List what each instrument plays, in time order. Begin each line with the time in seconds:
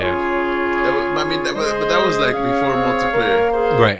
0.00 bassoon C#3, clarinet F4, oboe G#4, flute C#5
1.54 bassoon G#3, clarinet G#4, oboe C5, flute D#5
2.32 bassoon C#4, oboe C#5, flute F5
2.72 bassoon C4
3.12 bassoon A#3, clarinet A#4
3.51 clarinet G#4, oboe C5